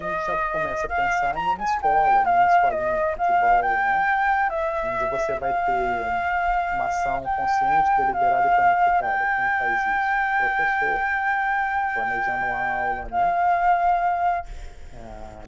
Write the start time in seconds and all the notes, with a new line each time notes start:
0.00 D#5
0.88 F5
1.35 A#5
1.58 G#5
1.82 G5
2.25 F5
2.70 D#5
3.18 F5
3.62 G5
4.49 E5
5.40 F5
7.24 G5
8.13 F5
9.01 G5
13.10 F5